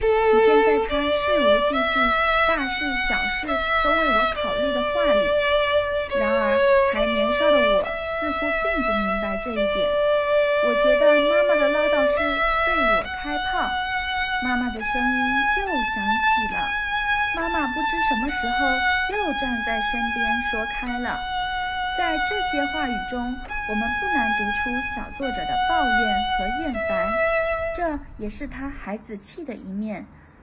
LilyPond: \new Staff \with { instrumentName = "violin" } { \time 4/4 \tempo 4 = 69 a'4 d''4 e''4 fis''4 | e''4 d''2 cis''4 | d''4 e''2 d''4~ | d''2 e''4 fis''4~ |
fis''4 gis''4 a''4 gis''4 | a''4 fis''4 gis''2 | fis''2. gis''4~ | gis''4 fis''4.~ fis''16 e''4~ e''16 | }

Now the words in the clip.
体现在他事无巨细、大事小事都为我考虑的话里。然而，还年少的我似乎并不明白这一点。我觉得妈妈的唠叨是对我开炮。妈妈的声音又响起了。妈妈不知什么时候又站在身边说开了。在这些话语中，我们不难读出小作者的抱怨和厌烦。这也是他孩子气的一面，